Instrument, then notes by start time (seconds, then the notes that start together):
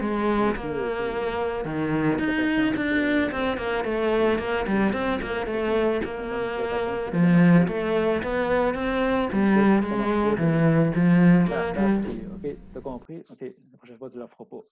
cello
0.00 G#3
0.55 A#3
1.64 D#3
2.18 D#4
2.76 D4
3.31 C4
3.57 A#3
3.84 A3
4.38 A#3
4.67 G3
4.92 C4
5.21 A#3
5.46 A3
6.04 A#3
7.12 F3
7.67 A3
8.22 B3
8.74 C4
9.32 G3
9.82 G#3
10.37 E3
10.95 F3
11.46 A#3
11.76 G3